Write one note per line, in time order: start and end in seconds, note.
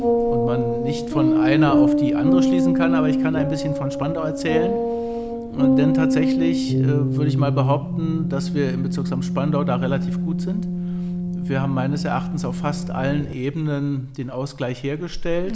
0.00 1.11 A#3
1.11 1.66 D#4
1.70 2.22 D4
2.22 3.33 C4
3.36 4.47 C#4
4.47 5.57 A#3
5.57 6.68 C4
6.68 7.79 C3
7.79 13.33 F3